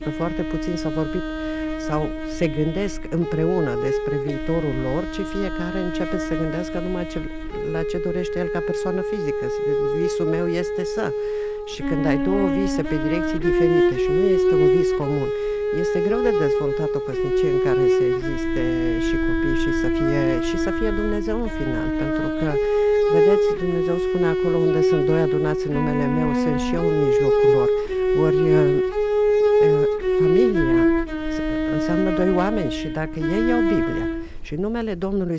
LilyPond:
\new Staff \with { instrumentName = "viola" } { \time 4/4 \tempo 4 = 56 dis'2. gis'4 | dis'2. gis'4~ | gis'2. cis'4 | dis'8 f'8 fis'4 gis'2 |
fis'4 e'2. | dis'4 gis'4 fis'2 | b4 gis'4 fis'4 gis'4 | fis'8 e'8 dis'2 e'4 | }